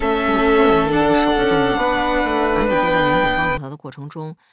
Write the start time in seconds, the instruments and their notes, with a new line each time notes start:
0.00 bassoon A3, viola C#4, violin A4 E5
0.89 viola D4, bassoon D4, violin F#5
1.36 bassoon C#4
1.76 bassoon B3, violin B4
2.24 bassoon A3
2.67 bassoon B3, violin G5